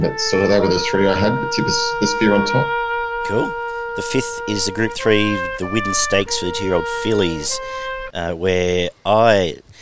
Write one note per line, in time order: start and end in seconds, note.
0.00 0.60 A4
0.60 4.98 A#4
4.98 5.61 C5
5.61 6.23 D5
6.26 7.49 A#4
7.49 8.11 C5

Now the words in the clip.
But sort of they were the three I had. But tip the spear on top. Cool. The fifth is the Group Three, the Widden Stakes for the two-year-old fillies, uh, where I